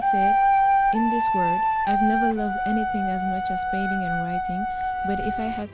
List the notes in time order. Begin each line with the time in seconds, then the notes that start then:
0.00 G5
0.93 A5
1.85 G5
2.35 F#5